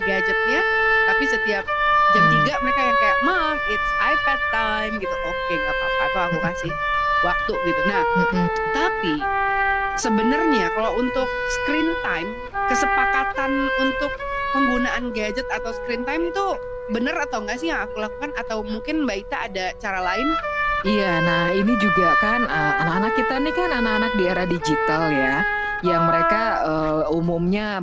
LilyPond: \new Staff \with { instrumentName = "oboe" } { \time 4/4 \tempo 4 = 72 a'2 d''4 cis''4 | d''2 c''2 | d''4 c''8 ais'8 a'4 g'4 | a'4 b'2 g'4 |
c''4 cis''4 b'2~ | b'1 | e''8 d''8 c''4 d''4 g'8 a'8 | b'4. a'8 gis'4 e'4 | }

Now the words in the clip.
gadgetnya, tapi setiap jam. 3 mereka yang kayak, "Mom, it's iPad time." gitu. Oke, nggak apa-apa. Tuh aku kasih waktu gitu. Nah, Mm-mm. tapi sebenarnya kalau untuk screen time, kesepakatan untuk penggunaan gadget atau screen time itu bener atau enggak sih yang aku lakukan atau mungkin Mbak Ita ada cara lain? Iya, nah ini juga kan uh, anak-anak kita nih kan anak-anak di era digital ya, yang mereka uh, umumnya